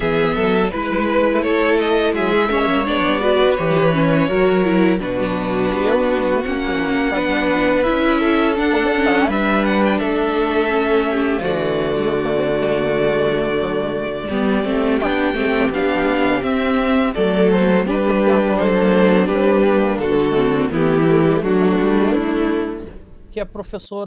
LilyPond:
<<
  \new Staff \with { instrumentName = "violin" } { \time 4/4 \tempo 4 = 84 e''4 b'4 cis''8 dis''8 e''4 | d''4 cis''2 b'4~ | b'4 fis''2 e''4 | fis''4 e''8 fis''16 g''16 e''2 |
d''1~ | d''4 g''4 f''4 e''4 | d''8 c''8 b'4 c''4 b'4 | a'4 g'4 fis'4 e'4 | }
  \new Staff \with { instrumentName = "violin" } { \time 4/4 gis'8 a'8 b'4 a'4 gis'8 cis''8~ | cis''8 b'4. ais'4 fis'4~ | fis'2 b'4. a'8~ | a'4 b'4 a'4. g'8 |
fis'1 | g'1 | a'4 g'4 a'4 g'4 | fis'4 e'4 d'2 | }
  \new Staff \with { instrumentName = "viola" } { \time 4/4 b4 e'2~ e'8 cis'8 | d'8 fis'8 g'8 cis'8 fis'8 e'8 d'4~ | d'4 cis'4 d'4 e'4 | d'8 cis'8 d'2 cis'4 |
a1 | b8 c'8 d'8 c'8 d'4 c'4 | a4 d'2.~ | d'8 c'8 b8 a16 g16 a2 | }
  \new Staff \with { instrumentName = "cello" } { \time 4/4 e8 fis8 gis4 a4 gis8 ais8 | b4 e4 fis4 b,4 | b4 ais4 b4 cis'4 | d'4 g4 a2 |
d1 | g8 a8 b8 a8 b4 c'4 | fis4 g4 fis4 g4 | d4 e4 fis8 g8 a4 | }
>>